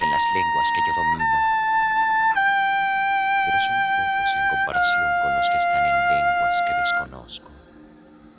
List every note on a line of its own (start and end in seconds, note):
0.00 1.18 A#5
1.18 2.35 A5
2.35 4.70 G5
4.71 7.06 F5